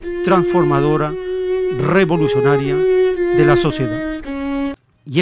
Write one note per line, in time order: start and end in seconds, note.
0.03 1.05 F4
1.05 2.11 F#4
2.12 2.65 G#4
2.65 3.14 F#4
3.14 3.67 F4
3.67 4.20 D#4
4.24 4.74 C#4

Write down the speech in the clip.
transformadora, revolucionaria de la sociedad. Y